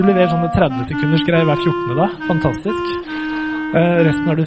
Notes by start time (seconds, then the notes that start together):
0.00 A#3
0.66 C4
0.89 D4
1.30 F4
2.16 D#4
2.65 F4
3.04 D#4
3.93 D4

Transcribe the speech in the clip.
leverer sånne 30 sekunders greier hver 14. da. Fantastisk. Eh, resten har du